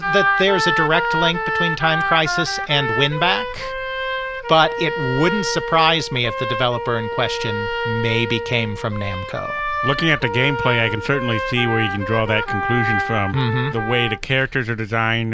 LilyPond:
\new Staff \with { instrumentName = "oboe" } { \time 4/4 \tempo 4 = 135 g'4 a'4 ais'4 a'4 | g'4 f'8 g'8 a'4 b'4 | c''2 ais'2~ | ais'2 c''4 ais'4~ |
ais'1 | c''4 d''2 ais'4~ | ais'4 c''4 g'4 c''8 ais'8 | g'2 a'4 g'4 | }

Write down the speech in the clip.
that there's a direct link between Time Crisis and WinBack, but it wouldn't surprise me if the developer in question maybe came from Namco. Looking at the gameplay, I can certainly see where you can draw that conclusion from. Mhm. The way the characters are designed